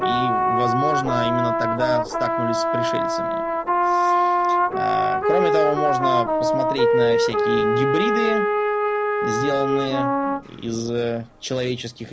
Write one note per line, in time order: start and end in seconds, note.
0.00 1.04 F#4
1.07 1.79 E4
1.79 2.05 D#4
2.12 3.66 E4
3.66 4.71 F4
4.71 5.22 F#4
5.22 5.74 G#4
5.75 6.01 F#4
6.01 6.25 F4
6.25 6.77 D#4
6.77 7.29 A#4
7.32 9.90 G#4
9.90 10.42 C#4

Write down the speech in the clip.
и, возможно, именно тогда стакнулись с пришельцами. А, кроме того, можно посмотреть на всякие гибриды, сделанные из человеческих